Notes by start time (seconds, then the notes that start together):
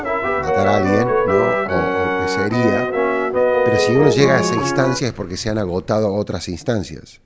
0.00 C#4 E4 A#4 E5
0.23 B3 G4 B4
0.41 A#3 F#4 C#5 F#5
0.63 E5
0.83 B3 B4 D5
1.06 A3 C#5
1.27 G3 G4 E5
1.66 F#3 C#4 A#4 F#5
2.50 B3 F#4 D#5
2.92 A#3 C#4 E5
3.32 B3 D#5
3.53 A#3
3.74 G#3 G#4
3.96 F#3 A#3
4.15 F3 G#3 C#5
4.39 F#4
4.57 C#3 C#4 F4
4.83 B4